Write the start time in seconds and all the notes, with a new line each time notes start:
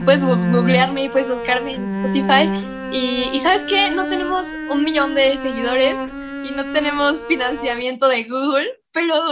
0.00 F3
0.87 A#3
1.75 G3
2.61 C4
3.52 D4
4.33 D#4
5.24 C4
6.08 C#4
6.96 A#3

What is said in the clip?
puedes googlearme y puedes buscarme en Spotify. Y, y sabes que no tenemos un millón de seguidores y no tenemos financiamiento de Google, pero